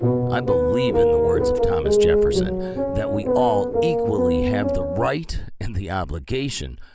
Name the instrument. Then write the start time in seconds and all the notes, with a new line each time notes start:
tuba
0.01 B2
0.46 B3
0.93 A#3
1.39 B3
1.58 A#3
1.84 G#3
2.33 F#3
2.75 C#4
3.25 B3
3.73 A#3
4.16 B3
4.62 C#4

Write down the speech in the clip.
I believe in the words of Thomas Jefferson that we all equally have the right and the obligation